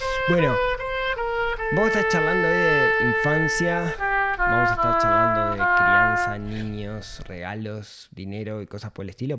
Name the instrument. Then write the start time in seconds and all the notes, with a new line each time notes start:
oboe
0.00 C5
0.37 B4
0.78 C5
1.16 A#4
1.57 A4
3.98 G4
4.37 F4
4.76 E4
5.58 F4